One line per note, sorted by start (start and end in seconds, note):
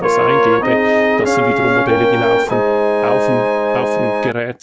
0.00 0.61 A#3
0.00 0.60 F4
0.00 0.61 A#4
0.00 0.62 C#5
0.60 1.23 C4
0.60 1.22 D#4
0.60 1.85 G#4
0.60 1.24 D#5
1.23 2.46 C#4
1.23 1.86 C#4
1.23 1.86 F5
1.86 2.48 A#3
1.86 2.48 A#4
1.86 2.48 G5
2.48 4.32 G#3
2.48 4.32 D#4
2.48 4.32 C5
2.48 4.32 G#5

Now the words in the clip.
was eingebe, das sind wiederum Modelle, die laufen auf dem auf dem Gerät